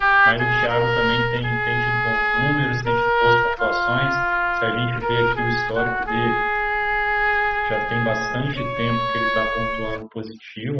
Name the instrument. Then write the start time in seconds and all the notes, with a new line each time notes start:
oboe
0.00 G4
0.38 G#4
0.69 A#4
1.43 G#4
2.84 A#4
3.57 F4
5.01 A#4
5.35 G#4
5.75 F#4
6.06 G#4
8.55 C#5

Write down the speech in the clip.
mas o Thiago também tem, tem tido bons números, tem tido boas pontuações. Se a gente vê aqui o histórico dele, já tem bastante tempo que ele está pontuando positivo.